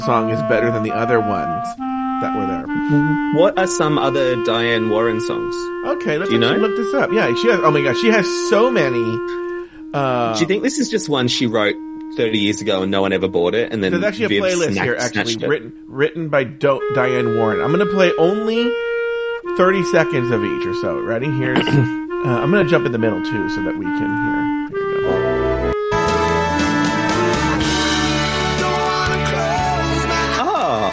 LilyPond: \new Staff \with { instrumentName = "clarinet" } { \time 4/4 \tempo 4 = 68 a4 ais4 c'4 d'4 | f'2. g'4 | f'2. dis'4~ | dis'1~ |
dis'2. gis'4~ | gis'4 ais'4 f'2 | dis'4 f'4 dis'4 d'4 | g'4 gis'4 d'8 dis'16 f'16 dis'4 | }